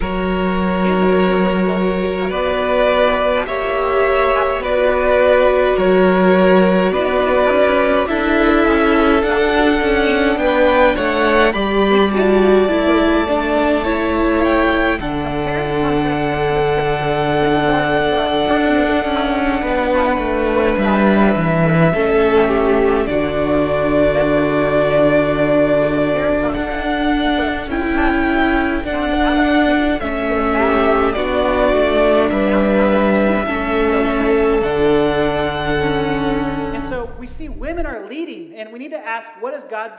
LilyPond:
<<
  \new Staff \with { instrumentName = "violin" } { \time 4/4 \tempo 4 = 52 cis''2 d''4 e''4 | d''4 cis''4 d''4 e''4 | fis''4 g''8 fis''8 b''8 a''4.~ | a''8 g''8 fis''2.~ |
fis''2 e''2 | d''2. fis''4 | g''4 fis''4 e''4 d''4 | e''2 fis''2 | }
  \new Staff \with { instrumentName = "violin" } { \time 4/4 ais'2 b'4 cis''4 | b'4 ais'4 b'4 a'4~ | a'4 b'8 cis''8 d''2 | cis''4 a'2.~ |
a'4 b'2 a'8 g'8 | fis'2. a'4~ | a'2~ a'8 g'8 fis'4 | b'4 a'2. | }
  \new Staff \with { instrumentName = "viola" } { \time 4/4 fis'2. g'4 | fis'2. e'4 | d'2 g'8 fis'8 e'8 d'8 | e'4 d'2.~ |
d'2. cis'4 | d'1 | e'4 d'4 cis'4 d'4~ | d'4 cis'4 d'4 cis'4 | }
  \new Staff \with { instrumentName = "cello" } { \time 4/4 fis2 b4 ais4 | b4 fis4 b8 cis'8 d'8 cis'8 | d'8 cis'8 b8 a8 g4 a4~ | a4 d2. |
d'8 cis'8 b8 a8 g8 e8 a4 | d2. d'4 | cis'4 d'4 a4 b8 a8 | g4 a4 d2 | }
>>